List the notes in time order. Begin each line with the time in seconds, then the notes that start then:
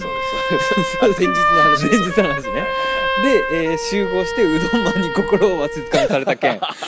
0.00 C5
1.23 D5
1.79 D#5
2.09 C#5
2.43 C5
3.64 A#4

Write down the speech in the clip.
そうです。そうです。前日の話前日の話ね、はいはいはい。で、えー集合してうどんマンに心をわしづかみされた件。